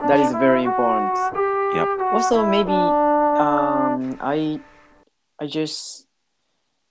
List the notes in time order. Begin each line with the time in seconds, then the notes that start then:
0.00 D4
0.32 E4
0.65 F#4
1.34 G4
1.98 F#4
2.34 E4
2.66 D4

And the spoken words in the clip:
That is very important. Yep. Also, maybe um, I I just